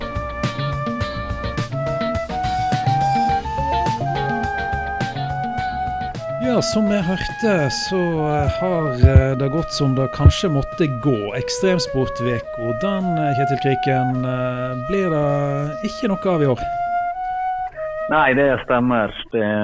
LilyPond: \new Staff \with { instrumentName = "flute" } { \time 4/4 \tempo 4 = 105 d''2. e''4 | fis''4 g''4 a''4 g''4~ | g''4 fis''4.~ fis''16 e''4~ e''16~ | e''16 gis''2 fis''8 e''8 dis''8 e''16~ |
e''16 dis''2.~ dis''8 b'16~ | b'8. cis''4 dis''4 f''4 fis''16~ | fis''8. dis''2.~ dis''16~ | dis''4 f''4 fis''4 dis''4 | }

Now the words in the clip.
Ja, som vi hørte, så har eh, det gått som det kanskje måtte gå. Ekstremsportveka, den eh, Kjetil Kriken, eh, blir det ikke noe av i år? Nei, det stemmer. Det